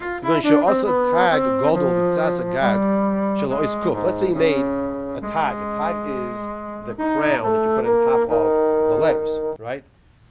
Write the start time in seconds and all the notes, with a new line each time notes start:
0.00 F4
0.23 E4
0.43 D4
0.66 C4
0.85 B3
1.30 C4
1.72 F3
2.60 G3
3.48 G#3
3.91 G#2
4.33 C#3
5.21 G#3
6.97 D#4
7.42 A3
7.83 A#3
8.28 D#3